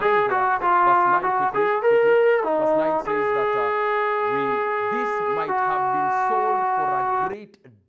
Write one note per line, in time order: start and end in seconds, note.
0.00 0.29 G#4
0.29 0.60 F#4
0.61 1.22 F4
1.22 1.53 F#4
1.53 1.82 G#4
1.82 2.43 A#4
2.43 3.04 D#4
3.06 5.48 G#4
5.48 7.31 F#4